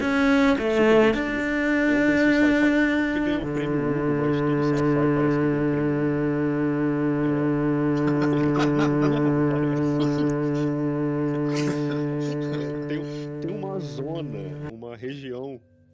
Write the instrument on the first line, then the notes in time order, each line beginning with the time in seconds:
cello
0.00 C#4
0.58 A3
1.13 D4
3.42 D3